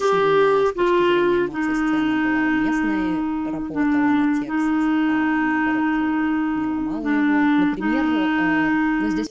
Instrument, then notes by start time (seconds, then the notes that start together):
clarinet
0.00 G4
0.75 F4
1.51 D#4
3.71 D4
4.45 D#4
7.02 D4
7.78 D#4